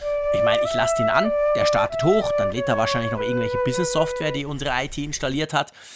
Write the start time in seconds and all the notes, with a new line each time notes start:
0.00 D5
0.64 E5
1.24 D5
1.89 E5
2.21 D5
2.55 C#5
3.16 B4